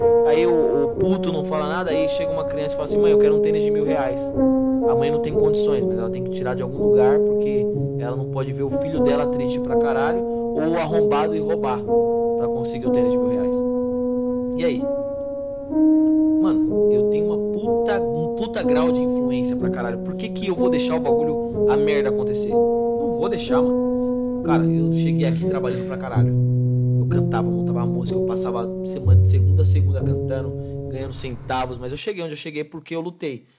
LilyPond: \new Staff \with { instrumentName = "tuba" } { \time 4/4 \tempo 4 = 62 ais4 fis4 cis'4 gis4 | cis'8 c'8 ais8 gis8 fis4 gis4 | cis4 cis'16 b8. ais4~ ais16 gis8.~ | gis16 ais4 b2 cis'8.~ |
cis'16 dis'4 gis4 ais4 b8.~ | b16 fis4 b8 ais8 gis4 ais8.~ | ais16 b4 e4 fis8. b,4 | f4 fis4 fis,4 cis4 | }